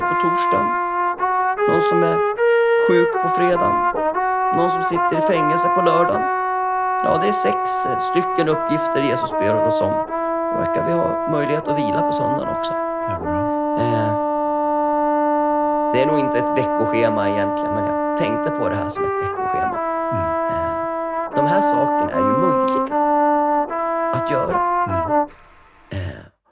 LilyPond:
\new Staff \with { instrumentName = "trombone" } { \time 4/4 \tempo 4 = 76 f'4. fis'8 gis'4 ais'4 | fis'8 f'8 dis'16 fis'4 f'16 dis'16 f'4 fis'16~ | fis'2~ fis'8. e'4 dis'16~ | dis'8. e'2 d'4 e'16~ |
e'8. d'2.~ d'16~ | d'1 | g'8 fis'8 e'2 d'4 | c'4 d'4 e'4 f'8 e'16 d'16 | }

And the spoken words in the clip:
på torsdagen. Någon som är sjuk på fredagen. Någon som sitter i fängelse på lördagen. Ja, det är sex eh, stycken uppgifter Jesus ber oss om. Då verkar vi ha möjlighet att vila på söndagen också. Det är bra. Eh, det är nog inte ett veckoschema egentligen, men jag tänkte på det här som ett veckoschema. Eh, de här sakerna är ju möjliga att göra. Mm. Eh,